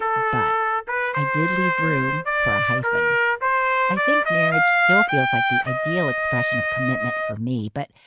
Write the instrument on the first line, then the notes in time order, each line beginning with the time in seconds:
trumpet
0.00 A4
0.87 B4
1.13 C5
2.25 D5
2.83 A#4
3.41 C5
3.96 D5
4.25 D#5
4.51 F5
5.08 G5
5.65 D#5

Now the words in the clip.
but I did leave room for a hyphen. I think marriage still feels like the ideal expression of commitment for me, but